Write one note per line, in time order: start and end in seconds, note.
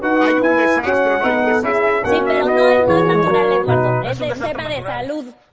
0.00 0.41 D#4
0.00 0.42 F#4
0.00 0.81 B4
0.00 0.42 F#5
0.41 0.81 E4
0.41 0.83 E4
0.41 0.82 G#5
0.83 1.21 C#4
0.83 1.23 F#4
0.83 1.24 C#5
0.83 1.64 F#5
1.21 1.63 B3
1.21 1.61 D#4
1.21 1.43 B4
1.43 1.63 A4
1.61 2.03 C#4
1.61 2.02 E4
1.61 2.04 G#4
1.61 2.04 E5
2.04 2.42 A#3
2.04 2.46 C#4
2.04 2.84 F#4
2.04 2.24 F#5
2.25 2.45 E5
2.42 2.82 B3
2.42 3.06 B3
2.42 2.87 D#5
2.84 3.25 E3
2.84 3.25 G#4
2.84 3.68 C#5
3.06 3.13 A#3
3.13 3.23 G#3
3.25 3.65 F#3
3.25 3.65 A#3
3.25 4.07 F#4
3.65 4.07 B2
3.65 4.06 D#4
3.65 4.08 B4